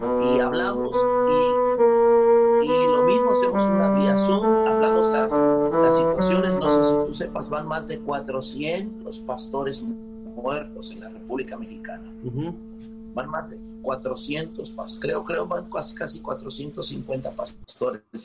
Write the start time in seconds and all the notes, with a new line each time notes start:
0.00 B2
0.91 B3
1.77 A#3
2.65 B3
3.52 G3
4.40 A3
5.29 D3
5.70 E3
6.17 F#3
6.62 D3
7.04 A3